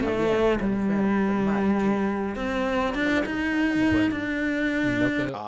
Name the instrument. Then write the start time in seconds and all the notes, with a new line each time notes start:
cello
0.00 A3
0.60 G3
2.35 C4
2.94 D4
3.25 D#4
4.11 D4